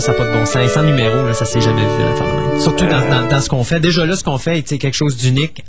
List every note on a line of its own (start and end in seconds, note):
0.00 0.50 A3
0.00 0.25 F#4
0.00 0.98 D5
0.00 0.49 F#5
0.25 0.50 D4
0.49 0.99 G#3
0.49 1.01 B4
0.49 1.24 E5
0.98 1.48 A3
0.98 1.51 A4
0.98 1.48 C#5
1.25 2.96 D5
1.49 2.48 D3
1.49 2.97 F#4
1.49 3.48 A4
2.48 2.97 D4
2.96 3.49 C#4
2.96 3.46 E4
2.96 3.45 E5